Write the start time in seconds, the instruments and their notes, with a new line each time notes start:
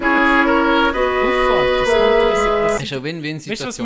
0.00 bassoon C#4, clarinet E4, oboe G#4, flute C#5
0.46 oboe A#4
0.92 bassoon B3, clarinet F#4, oboe B4, flute D#5
1.84 bassoon A#3, clarinet G#4, flute E5
2.36 bassoon G#3